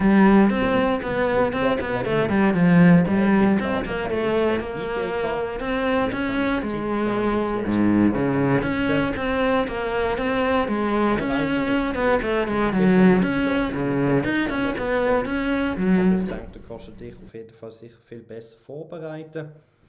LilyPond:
\new Staff \with { instrumentName = "cello" } { \time 4/4 \tempo 4 = 118 g4 c'4 b4 c'8 b8 | a8 g8 f4 g4 c'8 ais8 | a4 ais2 c'4 | cis'4 gis2 gis,4 |
cis4 cis'4 c'4 ais4 | c'4 gis4 cis'4. b8 | a8 gis8 fis4 cis'4 cis4 | dis'8 cis'8 b4 cis'4 fis4 | }